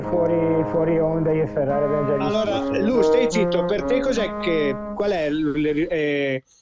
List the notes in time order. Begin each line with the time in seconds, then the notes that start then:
0.00 G#2
1.67 G#3
2.48 C#3
2.92 D#3
3.31 F3
3.76 C#3
4.14 G#3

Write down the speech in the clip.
fuori, fuori onda, io e Ferrari abbiamo già Allora, discusso. Lu, stai zitto, per te cos'è che, qual è, eh,